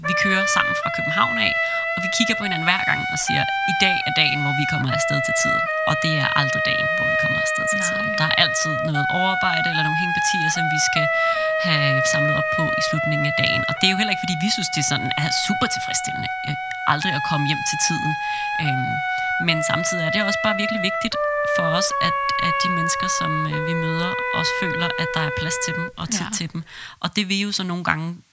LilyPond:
\new Staff \with { instrumentName = "trumpet" } { \time 4/4 \tempo 4 = 74 d''4 e''2 fis''4 | g''4 fis''4 e''4 dis''4~ | dis''2. fis''4 | gis''4 fis''8 e''8 dis''2 |
e''4 fis''2.~ | fis''4 gis''2 fis''4 | e''2 d''4 cis''4~ | cis''4 b'2. | }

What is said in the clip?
vi kører sammen fra København af, og vi kigger på hinanden hver gang og siger, i dag er dagen, hvor vi kommer afsted til tiden. Og det er aldrig dagen, hvor vi kommer afsted til Nej. tiden. Der er altid noget overarbejde eller nogle hængepartier, som vi skal have samlet op på i slutningen af dagen. Og det er jo heller ikke, fordi vi synes, det er sådan er super tilfredsstillende øh, aldrig at komme hjem til tiden. Øhm, men samtidig er det også bare virkelig vigtigt for os, at at de mennesker, som øh, vi møder, også føler, at der er plads til dem og tid ja. til dem. Og det vil jo så nogle gange